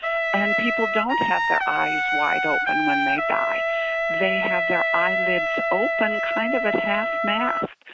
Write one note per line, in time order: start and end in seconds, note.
0.02 1.08 E5
1.09 1.59 A#5
1.59 2.65 F#5
2.65 3.17 G5
3.17 7.68 E5